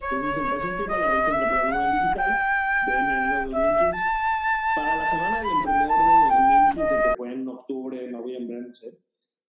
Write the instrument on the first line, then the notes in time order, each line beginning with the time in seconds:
flute
0.01 C#5
0.88 D#5
1.31 E5
1.71 F#5
2.17 G5
3.52 E5
3.92 A5
5.42 B5
5.65 G5
5.88 A5
6.29 G5
6.76 D#5